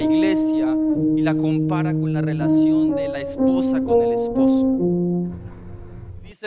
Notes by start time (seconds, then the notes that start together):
0.00 D#4
0.95 D#3
2.40 D#4
2.88 C#4
3.38 C4
3.87 A#3
4.34 C4
4.78 F3